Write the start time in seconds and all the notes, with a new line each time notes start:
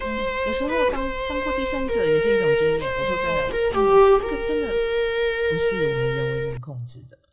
0.00 C5
0.69 B4
0.95 C5
1.88 A#4
2.80 C5
3.51 A#4
3.73 G4
4.22 A#4